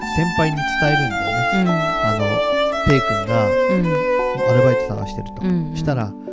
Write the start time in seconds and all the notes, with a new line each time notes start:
0.00 A5
0.56 G5
1.10 F5
1.65 E5
2.19 D5
2.72 E5
3.26 C5
3.84 B4
4.37 C5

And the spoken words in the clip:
先輩に伝えるんだよね。うん。あのペイ君がうん。アルバイト探してると、うん。したら